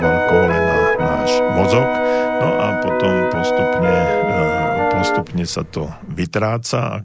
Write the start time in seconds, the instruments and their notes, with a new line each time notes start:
0.00 tuba B3, trombone D#4, horn B4, trumpet F#5
0.27 tuba A3
0.46 tuba G#3, trombone E4, trumpet G#5
0.73 tuba A3
0.94 tuba B3, trombone D#4, trumpet F#5
2.87 horn F#4, trumpet B4
3.32 horn B4, trumpet F#5
3.82 tuba A#3, trumpet F5
4.05 tuba G#3
4.27 tuba A#3, horn A#4
4.77 trombone D4
5.00 horn G#4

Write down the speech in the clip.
v alkohole na náš mozog. No a potom postupne, eh, postupne sa to vytráca,